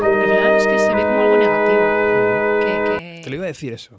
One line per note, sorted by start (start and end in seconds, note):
0.00 0.93 G3
0.00 2.99 D#4
0.00 0.92 A#4
0.00 0.92 D#5
0.92 2.99 G#3
0.92 2.99 G#4
0.92 2.99 B4